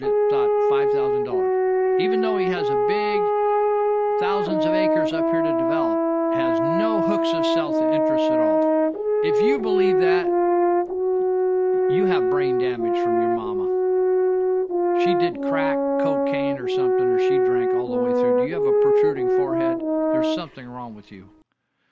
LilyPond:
\new Staff \with { instrumentName = "horn" } { \time 4/4 \tempo 4 = 94 gis'2 fis'2 | gis'2. dis'4 | e'1 | dis'2 gis'4 fis'4 |
f'4 fis'2. | f'4 fis'2 f'4 | cis'2 fis'2 | b4 gis'4 fis'8 e'8 dis'4 | }